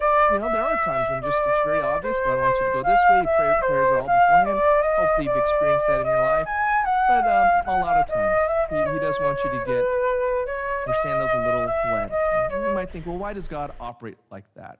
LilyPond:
\new Staff \with { instrumentName = "flute" } { \time 4/4 \tempo 4 = 149 d''4 e''2 d''4~ | d''4 c''2 f''4 | e''4 c''4 f''4 d''4 | dis''4 d''2 dis''4 |
gis''4 fis''4 f''4 fis''8 f''8 | dis''4 e''8 dis''8 cis''2 | b'2 cis''4 dis''4~ | dis''4 e''4 dis''4 cis''4 | }